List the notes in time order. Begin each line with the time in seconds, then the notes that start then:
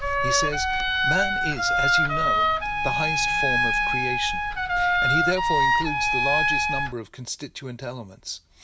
0.00 C#5
0.51 F#5
1.56 F5
2.08 D#5
2.60 G#5
4.55 F#5
4.68 F5
5.36 A#5
5.84 G#5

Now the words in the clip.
He says, Man is, as you know, the highest form of creation, and he therefore includes the largest number of constituent elements.